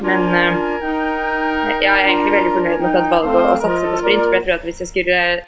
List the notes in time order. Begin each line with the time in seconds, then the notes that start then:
0.00 D4 F4 A#4 G#5
0.81 D#4 G5
1.82 G#5
2.00 D4 F4 A#5
2.63 G#5
2.79 D#4 G5
3.20 A3 C4 C5 F5
3.58 F3 F4 A#4 D#5
3.83 A4
4.01 A#3 A#4 D5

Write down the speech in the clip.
Men eh, jeg er egentlig veldig fornøyd med å ha tatt valget å, å satse på sprint, for jeg tror at hvis jeg skulle